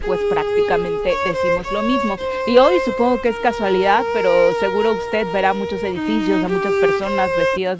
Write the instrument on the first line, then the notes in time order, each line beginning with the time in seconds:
violin
0.02 G#4
1.08 C#5
1.33 C5
1.63 C#5
2.17 C5
3.25 A#4
5.94 D#4
6.48 G4
7.04 C5